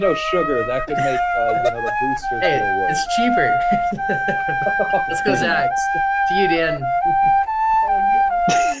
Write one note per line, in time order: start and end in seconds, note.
0.00 0.88 D#5
0.88 1.74 F5
1.74 2.18 G#5
2.21 3.05 G5
3.05 3.93 F5
3.97 5.48 G5
5.48 5.70 F5
5.70 6.56 G5
6.56 6.78 E5
6.80 7.01 F5
7.01 7.44 G5
7.46 7.87 A5
7.87 8.30 G5
8.30 8.74 F5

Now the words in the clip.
no sugar. That could make uh, you know the booster hey, feel worse. It's cheaper. Let's go, Zags. To you, Dan. Oh God.